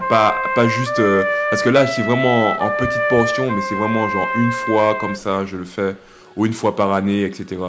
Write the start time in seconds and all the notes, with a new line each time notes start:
0.00 C5
0.85 D5
1.74 E5
2.59 D5
3.48 C5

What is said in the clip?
Pas, pas juste. Parce que là, c'est vraiment en petite portion, mais c'est vraiment genre une fois comme ça, je le fais. Ou une fois par année, etc.